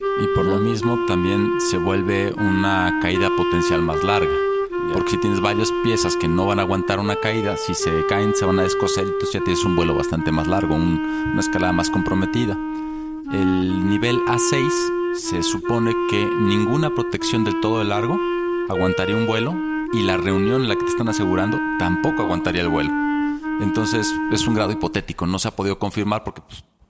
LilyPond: \new Staff \with { instrumentName = "clarinet" } { \time 4/4 \tempo 4 = 77 g'4 f'2 dis'4 | f'4 g'4 f'2~ | f'4 a'4 g'2 | f'4 dis'2.~ |
dis'4 cis'8 dis'8 f'4. e'8 | f'2 e'4 f'4 | ais'4 dis'8 f'8 g'8 f'8 dis'4~ | dis'4 d'4 dis'2 | }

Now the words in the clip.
Y por lo mismo también se vuelve una caída potencial más larga. Porque si tienes varias piezas que no van a aguantar una caída, si se caen se van a descoser y entonces ya tienes un vuelo bastante más largo, un- una escalada más comprometida. El nivel A6 se supone que ninguna protección del todo de largo aguantaría un vuelo y la reunión en la que te están asegurando tampoco aguantaría el vuelo. Entonces es un grado hipotético, no se ha podido confirmar porque pues,